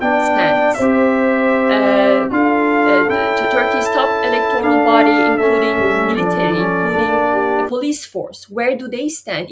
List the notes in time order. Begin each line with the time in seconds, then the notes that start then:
0.00 B3 D4 D5 G5
0.74 C4 C5 E5
0.81 G4
2.30 D4 F4 A4 F5
3.08 C#4 E4 G5
3.85 A5
4.61 D4 F5
5.37 A3 C#4 E5
5.79 G3
6.15 F3 D4 D5
6.56 C#4
6.92 A#3 D4
7.32 G4